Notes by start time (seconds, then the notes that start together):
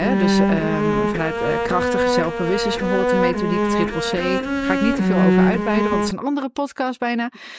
0.00 G3
0.59 G#3
1.16 A#3
1.69 B3
2.24 A#3
2.79 B3
3.33 G#3
3.89 A#3
4.19 C4
4.43 C#4
4.98 F#3
5.55 G#3